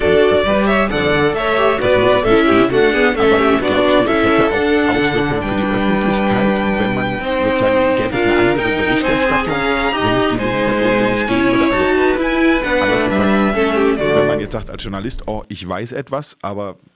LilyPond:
<<
  \new Staff \with { instrumentName = "violin" } { \time 4/4 \tempo 4 = 133 d''4. e''8 fis''4 e''4 | d''4 e''4 fis''4 e''4 | d''4 e''4 fis''2 | g''1~ |
g''2 f''4 g''4 | gis''4 ais''2 gis''4~ | gis''2 a''4 gis''4 | fis''4 e''2 d''4 | }
  \new Staff \with { instrumentName = "violin" } { \time 4/4 a'4 b'8 cis''8 d''4 cis''4 | b'4 a'8 g'8 fis'8 gis'8 a'8 g'8 | fis'4 a'2. | b'1 |
c''2 ais'2 | c''4 f''4 dis''4 c''4~ | c''4 cis''4. b'4.~ | b'2 a'8 g'8 fis'4 | }
  \new Staff \with { instrumentName = "viola" } { \time 4/4 fis'4 g'4 a'4. g'8 | fis'4 e'4 a8 b8 cis'4 | d'4 e'4 d'2~ | d'1 |
dis'2 f'4 dis'4~ | dis'8 gis'4. g'4 dis'4~ | dis'4 e'4 fis'4 e'4 | d'2 cis'4 a4 | }
  \new Staff \with { instrumentName = "cello" } { \time 4/4 d'4 g4 d4 a4 | b4 cis'4 d'4 a4 | b4 cis'4 d'4 d4 | g1 |
c'2 d'4 dis'4 | c'4 cis'4 dis'4 gis4~ | gis4 cis'4 dis'4 e'4 | b8 a8 g4 a4 d4 | }
>>